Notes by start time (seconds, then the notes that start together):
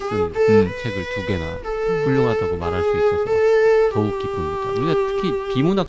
0.00 G#4
0.34 A4
0.65 B4
1.63 A4
2.61 G#4
3.26 A4
3.90 G4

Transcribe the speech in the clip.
쓴 음. 책을 두 개나 음. 훌륭하다고 말할 수 있어서 더욱 기쁩니다. 우리가 특히 비문학